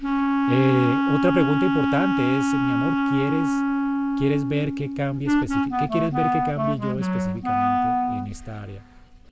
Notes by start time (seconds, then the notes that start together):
0.00 C#4
5.23 D4
5.46 C#4
5.68 B3
5.87 A3
6.10 B3
6.54 A3
6.77 G#3
6.95 F#3
7.42 B3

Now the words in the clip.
Eh, otra pregunta importante es, mi amor, ¿quieres ¿Quieres ver qué cambie ¿Qué quieres ver que cambie yo específicamente en esta área?